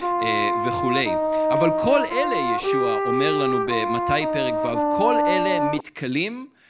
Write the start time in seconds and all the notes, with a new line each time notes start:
0.00 F4
1.04 D#4
2.09 F4
2.63 G4
3.68 F4
4.20 D#4
4.72 D4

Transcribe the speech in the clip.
אה, וכולי. אבל כל אלה, ישוע אומר לנו במתי פרק ו', כל אלה מתכלים